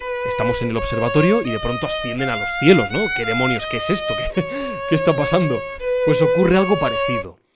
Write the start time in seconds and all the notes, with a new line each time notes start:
0.00 B4
0.75 C#5
1.45 D#5
2.18 F5
2.90 F#5
3.22 F5
3.58 D#5
4.34 C#5
5.79 B4
6.51 C#5